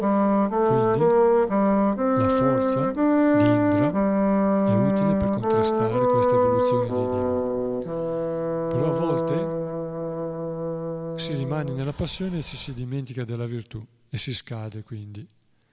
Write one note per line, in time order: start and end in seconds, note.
0.00 0.49 G3
0.50 0.98 A3
0.98 1.47 A#3
1.48 1.96 G3
1.96 2.94 C4
2.94 3.92 D4
3.92 5.40 G3
5.41 5.90 A3
5.90 6.86 B3
6.86 7.84 B2
7.84 11.77 E3